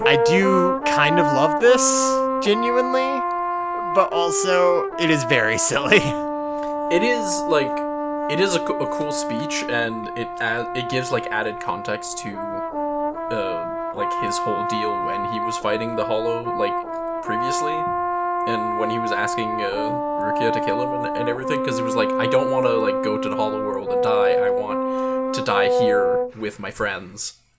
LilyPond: \new Staff \with { instrumentName = "trombone" } { \time 4/4 \tempo 4 = 73 ais8 c'8 d'4 c'4 f'4~ | f'4 g'4 e'4 d'4~ | d'1 | f'2. e'8 d'8 |
e'4 f'2 e'4 | f'8 e'8 f'2. | d'2 c'2~ | c'4 b4 c'4 b4 | }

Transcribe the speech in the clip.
I do kind of love this, genuinely, but also it is very silly. It is like it is a, a cool speech, and it ad- it gives like added context to uh like his whole deal when he was fighting the Hollow like previously, and when he was asking uh, Rukia to kill him and, and everything, because he was like, I don't want to like go to the Hollow World and die. I want to die here with my friends